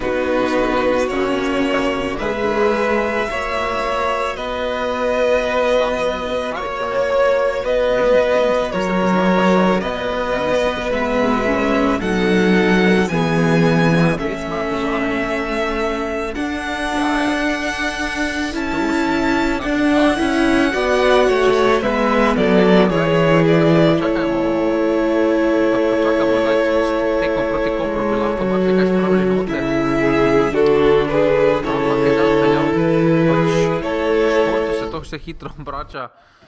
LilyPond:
<<
  \new Staff \with { instrumentName = "violin" } { \time 4/4 \tempo 4 = 55 b'4 cis''4 e''2 | dis''2 cis''4 dis''4 | cis''4 dis''4 e''4 fis''4 | gis''4 e''2 fis''4~ |
fis''4 a''4 fis''2 | e''8 d''8 cis''8 d''8 cis''2~ | cis''2. e''4 | a'8 b'8 cis''4 b'4 cis''4 | }
  \new Staff \with { instrumentName = "violin" } { \time 4/4 fis'2 b'4 cis''4 | b'2 cis''4 b'4 | ais'4 b'2 a'4 | gis'4 a'2.~ |
a'2. d''8 cis''8 | b'8 a'8 gis'4 a'2~ | a'2.~ a'8 gis'8 | fis'8 gis'8 a'4. gis'8 a'4 | }
  \new Staff \with { instrumentName = "viola" } { \time 4/4 dis'4 cis'4 gis'4 fis'4~ | fis'1~ | fis'2 b8 cis'8 dis'4 | b4 cis'2 d'4~ |
d'4 e'4 d'8 e'8 fis'4 | b4 e'2.~ | e'2 fis'4 e'4 | d'4 e'2. | }
  \new Staff \with { instrumentName = "cello" } { \time 4/4 b4 ais4 gis4 ais4 | b2 ais4 b4 | fis4 b4 gis4 fis4 | e4 a2 d'4~ |
d'4 cis'4 d'8 cis'8 b8 a8 | gis8 fis8 e4 a2~ | a4. gis8 fis4 cis4 | d4 cis8 d8 e4 a4 | }
>>